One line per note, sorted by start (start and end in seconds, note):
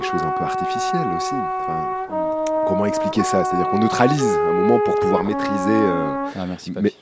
0.00 2.10 F#4
2.10 3.15 D#4
3.17 4.18 F#4
4.18 5.23 G#4
5.29 6.33 C#4